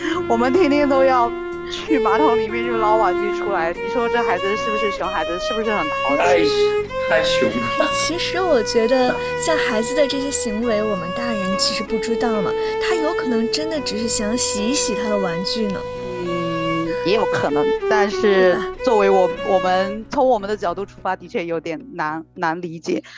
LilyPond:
\new Staff \with { instrumentName = "violin" } { \time 4/4 \tempo 4 = 96 f'2. a'4 | f'2 ais'4 cis''4 | dis''4 cis''4 gis'4 c''4 | cis''4 b'2.~ |
b'4 cis''2 a'4~ | a'2 b'2~ | b'2 cis''4 b'4 | a'8 g'8 fis'4 b'4 cis''4 | }